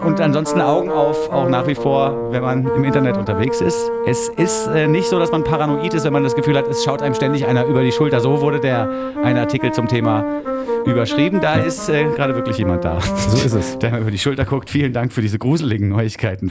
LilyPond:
\new Staff \with { instrumentName = "bassoon" } { \time 4/4 \tempo 4 = 138 g4 d4 dis4 f4 | ais,2 ais8 a8 g8 a8 | ais2 a4 ais4~ | ais4 a4 ais2 |
a4 ais2. | c'4 d'4 dis'4 d'4 | c'8 ais8 c'8 d'8 dis'8 c'8 gis8 ais8 | c'4 f4 g4 c4 | }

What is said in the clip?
Und ansonsten Augen auf, auch nach wie vor, wenn man im Internet unterwegs ist. Es ist äh, nicht so, dass man paranoid ist, wenn man das Gefühl hat, es schaut einem ständig einer über die Schulter. So wurde der ein Artikel zum Thema überschrieben. Da ist äh, gerade wirklich jemand da. So ist es. Der mir über die Schulter guckt. Vielen Dank für diese gruseligen Neuigkeiten.